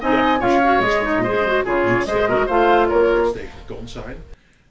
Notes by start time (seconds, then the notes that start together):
0.00 C4 D#4 D#5 G#5
0.39 C#4 F4 C#5 F5
0.63 F#4
0.80 G#3 G#4 D#5
1.02 D#4
1.23 G#4 C5
1.46 F#4
1.64 C#3 F4 G#4 C#5
2.05 G#3 G#4 C5 D#5
2.28 F#4 A#4
2.46 A3 F4 C5 F5
2.87 A#3 A#4 C#5